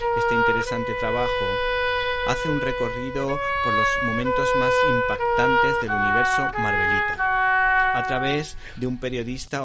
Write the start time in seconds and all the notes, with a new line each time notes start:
0.00 A#4
0.65 B4
3.27 C#5
4.23 B4
5.18 A#4
5.87 F#4
6.53 G#4
7.17 F#4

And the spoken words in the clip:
este interesante trabajo hace un recorrido por los momentos más impactantes del universo Marvelita, a través de un periodista